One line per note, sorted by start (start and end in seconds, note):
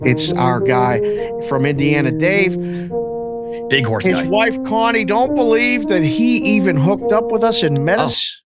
0.01 0.26 D#3
0.26 0.56 F3
0.58 0.87 G3
0.88 1.17 G#3
1.17 1.75 A#3
1.76 2.33 D#3
2.33 2.90 F3
2.90 4.06 A#3
4.07 5.23 C4
5.26 5.83 D4
5.83 6.41 D#4
6.41 6.99 C4
7.01 8.14 A#3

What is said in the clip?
It's our guy from Indiana, Dave. Big horse His guy. wife Connie don't believe that he even hooked up with us and met Oh, us